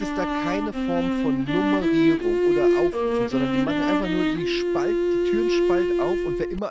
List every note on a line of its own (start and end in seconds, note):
0.00 0.72 D4
0.72 1.45 C4
1.47 1.81 D4
1.81 2.18 E4
2.20 2.92 F4
2.92 3.29 A#3
3.31 3.67 C4
3.67 4.02 D4
4.02 4.36 D#4
4.36 6.56 F4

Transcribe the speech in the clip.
es da keine Form von Nummerierung oder Aufrufen, sondern die machen einfach nur die Spalt, die Türen spalt auf und wer immer